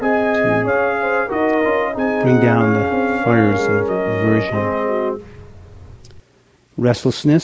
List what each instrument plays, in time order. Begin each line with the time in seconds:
0.00 tuba C4, trombone G#4, horn D#5, trumpet G#5
0.64 tuba C#4, horn C#5, trumpet F5
1.01 horn C5
1.26 tuba D#4, trombone F#4, horn A#4, trumpet D#5
1.64 tuba C#4, trombone F4
1.93 tuba C4, trombone D#4, horn G#4, trumpet G#5
2.26 trumpet F#5
2.58 tuba C#4, trombone C#4, trumpet F5
2.91 tuba C4
3.23 tuba A#3, horn A#4
3.57 tuba G#3
3.87 tuba F#3, trumpet D#5
4.51 tuba G#3, trombone C4, horn G#4
4.88 horn F#4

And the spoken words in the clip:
to bring down the fires of aversion restlessness.